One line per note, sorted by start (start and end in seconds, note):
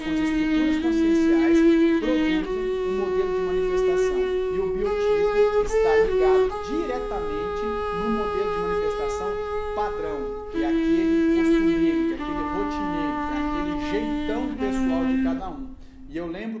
0.00 0.81 D#4
0.81 2.02 E4
2.02 2.42 D#4
2.44 4.85 F#4
4.85 5.66 G#4
5.69 6.08 A4
6.08 6.48 F#4
6.49 10.54 G#4
10.54 12.16 E4
12.18 14.57 D4
14.57 15.38 C4